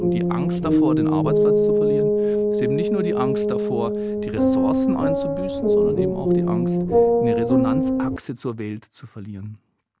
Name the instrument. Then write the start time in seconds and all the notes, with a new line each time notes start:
tuba
0.00 F3
0.63 D#3
1.23 G#3
4.36 C4
5.00 C#4
5.62 G#3
5.96 F#3
6.24 F3
6.90 A#3
7.49 C4